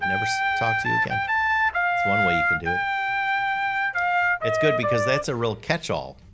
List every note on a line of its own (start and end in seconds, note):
0.00 0.84 G5
0.84 1.06 A5
1.09 1.28 G5
1.28 1.72 A5
1.73 2.61 F5
2.64 3.94 G5
3.94 4.38 F5
4.40 4.82 D#5
4.82 5.26 D5